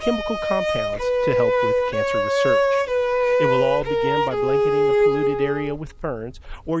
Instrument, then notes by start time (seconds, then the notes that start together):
violin
0.00 D#5
0.98 B4
1.92 C#5
2.87 B4
3.85 A#4
4.31 G#4